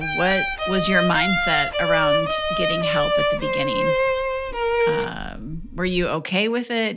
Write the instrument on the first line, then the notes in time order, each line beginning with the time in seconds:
violin
0.00 G5
0.58 D#5
1.14 F5
1.73 D5
2.26 D#5
2.82 D5
3.39 C5
4.52 A#4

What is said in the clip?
What was your mindset around getting help at the beginning? Um, were you okay with it?